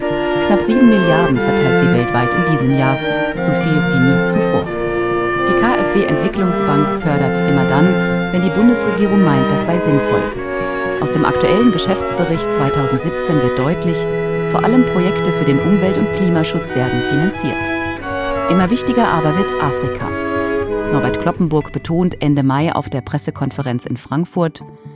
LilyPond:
<<
  \new Staff \with { instrumentName = "oboe" } { \time 4/4 \tempo 4 = 90 ais'4 c''4 f''4 d''4 | g''4 f''4. dis''8 d''4~ | d''4. e''4 f''4.~ | f''4. dis''4 b'4 cis''8~ |
cis''8 dis''4. e''16 fis''16 e''4 dis''8~ | dis''8 e''2.~ e''8~ | e''4 fis''4 gis''4 fis''8 e''8 | dis''2 cis''4 b'4 | }
  \new Staff \with { instrumentName = "viola" } { \time 4/4 f'4. g'8 a'4 ais'4~ | ais'2 a'4 f'4~ | f'4. g'4 a'4.~ | a'8 ais'2 gis'4 fis'8~ |
fis'2~ fis'8 b'4.~ | b'1~ | b'2. cis''4 | b'2 gis'2 | }
  \new Staff \with { instrumentName = "horn" } { \time 4/4 d'4 c'4 f'2 | dis'8 d'8 c'8 ais8 c'4 ais4 | c'8 d'8 c'8 ais4 c'4.~ | c'8 cis'4 dis'2 cis'8~ |
cis'8 b4 cis'4 gis'4 fis'8~ | fis'8 gis'2.~ gis'8~ | gis'4 fis'4 e'4 cis'4 | fis'2 e'4 dis'4 | }
  \new Staff \with { instrumentName = "cello" } { \time 4/4 ais4 a4 g8 f8 ais4 | dis4 f2 ais,4~ | ais,8 ais8 a8 g4 f4.~ | f8 ais8 gis8 g4 gis4 ais8~ |
ais8 b4 ais4 gis8 ais8 b8~ | b8 e2.~ e8~ | e4 dis'4 e'4 ais4 | b2 cis'4 gis4 | }
>>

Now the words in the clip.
Knapp sieben Milliarden verteilt sie weltweit in diesem Jahr, so viel wie nie zuvor. Die KfW Entwicklungsbank fördert immer dann, wenn die Bundesregierung meint, das sei sinnvoll. Aus dem aktuellen Geschäftsbericht 2017 wird deutlich, vor allem Projekte für den Umwelt- und Klimaschutz werden finanziert. Immer wichtiger aber wird Afrika. Norbert Kloppenburg betont Ende Mai auf der Pressekonferenz in Frankfurt,